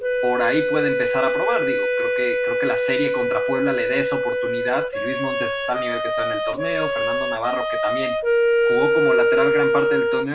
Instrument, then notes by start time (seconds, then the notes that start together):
clarinet
0.00 B4
4.92 C#5
5.72 D#5
6.56 C#5
7.42 D#5
8.22 A#4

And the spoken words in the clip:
por ahí puede empezar a probar. Digo, creo que, creo que la serie contra Puebla le da esa oportunidad. Si Luis Montes está al nivel que está en el torneo, Fernando Navarro, que también jugó como lateral gran parte del torneo,